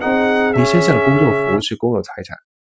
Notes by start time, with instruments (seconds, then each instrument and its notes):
0.00 tuba C4, trombone D#4, horn G#4, trumpet F#5
0.53 tuba C#4, trombone C#4, trumpet E5
1.08 tuba C#3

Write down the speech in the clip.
你身上的工作服是公有财产，